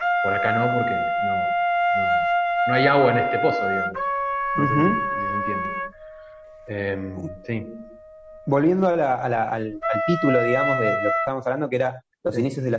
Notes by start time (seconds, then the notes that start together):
0.00 F5
3.94 C#5
5.91 D#5
9.81 E5